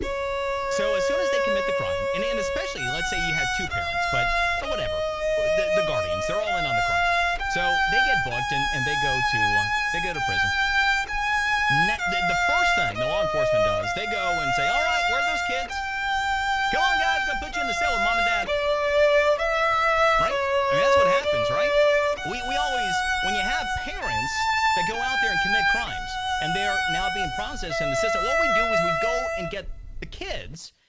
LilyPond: \new Staff \with { instrumentName = "violin" } { \time 4/4 \tempo 4 = 65 cis''2. fis''4 | f''4 dis''2 f''4 | g''4 gis''2 g''4 | gis''4 f''4 dis''4 f''4~ |
f''4 g''2 f''4 | d''4 e''4 cis''4 d''4 | fis''2 a''4 g''4 | fis''2 e''2 | }